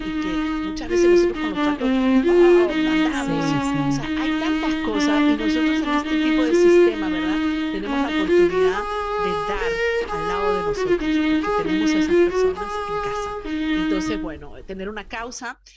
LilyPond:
\new Staff \with { instrumentName = "viola" } { \time 4/4 \tempo 4 = 134 dis'2 f'4 dis'8 d'8 | c'4 f'4 dis'4 cis'4~ | cis'4 dis'2 d'4 | dis'4 d'8 dis'4 f'4 dis'8~ |
dis'4. cis'8 dis'8 f'8 fis'8 gis'8~ | gis'4. ais'4 gis'4. | fis'16 f'16 dis'4 gis'8 dis'4 f'8 fis'8 | gis'2 dis'2 | }